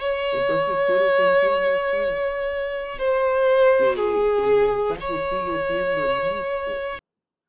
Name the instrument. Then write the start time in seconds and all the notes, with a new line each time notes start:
violin
0.00 C#5
2.98 C5
3.95 G#4
5.00 C#5